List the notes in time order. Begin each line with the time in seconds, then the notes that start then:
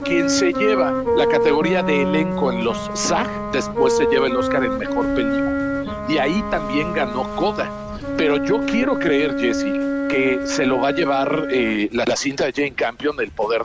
0.00 C#4
0.52 C4
1.04 A#3
1.59 F#3
2.67 G#3
3.74 A#3
4.27 C4
4.82 C#4
5.85 G#3
8.00 C#4